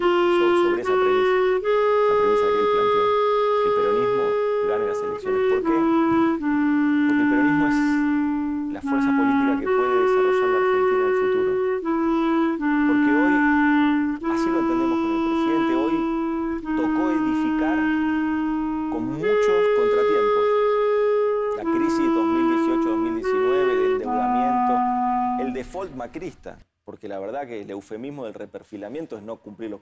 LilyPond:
\new Staff \with { instrumentName = "clarinet" } { \time 4/4 \tempo 4 = 75 f'4 fis'4 gis'2~ | gis'2~ gis'8 fis'8 e'4 | d'2. cis'4 | fis'2~ fis'8. e'4 d'16~ |
d'4.~ d'16 e'2~ e'16~ | e'8. dis'2.~ dis'16 | gis'2. e'4~ | e'4 fis'4 b2 | }